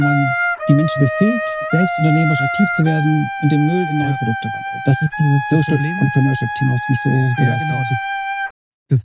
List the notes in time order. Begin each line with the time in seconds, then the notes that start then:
0.00 F5
0.59 D#5
1.69 F5
2.85 G5
5.10 G#5
7.36 G5